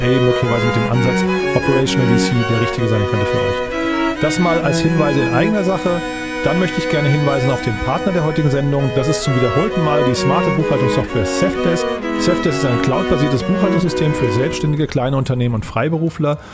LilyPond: <<
  \new Staff \with { instrumentName = "violin" } { \time 4/4 \tempo 4 = 130 dis''4 f''4 fis''8. gis''4~ gis''16 | fis''2 dis''2 | e''4 fis''4 gis''2 | fis''1~ |
fis''2. dis''4 | e''4 dis''4 cis''4 b'4 | cis''4 dis''4 e''2 | dis''4 cis''4 b'2 | }
  \new Staff \with { instrumentName = "violin" } { \time 4/4 b'2 ais'8. b'16 cis''8 b'8 | ais'4 cis''4 b'2~ | b'8 ais'8 b'2.~ | b'1~ |
b'1 | cis''4 b'4 ais'4 gis'4 | fis'2 e'4 fis'4~ | fis'4. e'8 dis'2 | }
  \new Staff \with { instrumentName = "viola" } { \time 4/4 fis'4 gis'4 cis'8 fis'4 f'8 | cis'4 fis'2. | e'4 dis'4 e'2 | dis'1~ |
dis'2. gis'4 | fis'2. dis'4 | cis'4 b8 ais8 b4 cis'4 | b4 ais4 fis2 | }
  \new Staff \with { instrumentName = "cello" } { \time 4/4 b8 ais8 gis4 fis4 cis4 | fis4 ais4 b2 | cis'4 dis'8 b8 e8 fis8 gis8 e8 | b1~ |
b1 | ais4 b4 fis4 gis4 | ais4 b4 gis4 ais4 | b4 fis4 b,2 | }
>>